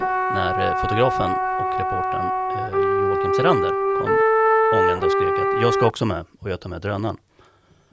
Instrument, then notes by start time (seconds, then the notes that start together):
trombone
0.00 F#4
2.72 G4
4.06 A4
5.01 G4